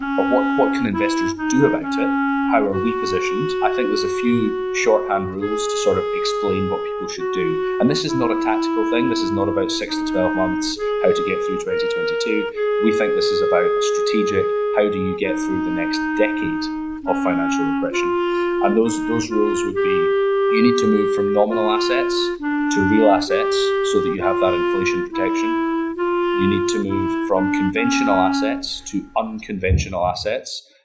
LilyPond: \new Staff \with { instrumentName = "clarinet" } { \time 4/4 \tempo 4 = 67 cis'4 e'8 dis'8 cis'4 fis'4~ | fis'2 gis'2 | fis'4 e'2 dis'4 | gis'4 ais'4 gis'2~ |
gis'4 dis'2 cis'4 | f'4 dis'8 f'8 g'2 | f'4 d'4 g'4 f'4 | e'4 f'4 e'8 d'8 cis'4 | }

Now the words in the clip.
or what, what can investors do about it? How are we positioned? I think there's a few shorthand rules to sort of explain what people should do. And this is not a tactical thing. This is not about six to 12 months, how to get through 2022. We think this is about a strategic, how do you get through the next decade of financial repression? And those, those rules would be you need to move from nominal assets to real assets so that you have that inflation protection. You need to move from conventional assets to unconventional assets